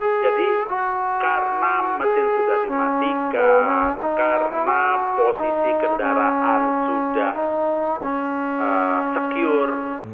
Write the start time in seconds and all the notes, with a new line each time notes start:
0.00 G#4
0.68 F#4
2.02 G#4
2.68 C#4
3.34 B3
3.64 C#4
4.02 D#4
4.52 E4
4.66 F#4
5.38 D#4
6.00 C#4
7.34 D#4
8.02 C#4